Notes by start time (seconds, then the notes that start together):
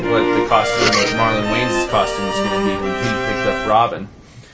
0.00 A#2 D4 F4 A#4
0.46 A#3 A#4 D5 F5
0.94 D#4 D#5 G5
1.15 D4
1.41 C4 D#4 A5
1.66 F4
1.86 A#3 G4 D5 A#5
2.34 G3
2.80 C4 E5 G5